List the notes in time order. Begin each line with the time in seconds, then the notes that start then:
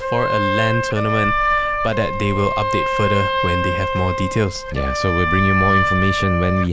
0.00 C5
0.95 D5
1.90 C5
4.75 D5